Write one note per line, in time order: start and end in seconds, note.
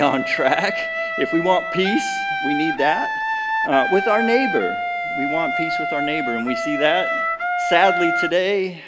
0.00 1.84 E5
1.84 2.76 G5
2.77 3.69 A5
3.70 4.60 G5
4.60 6.44 F5
6.45 7.38 E5
7.38 8.31 F5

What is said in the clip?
on track. If we want peace, we need that. Uh, with our neighbor, we want peace with our neighbor, and we see that sadly today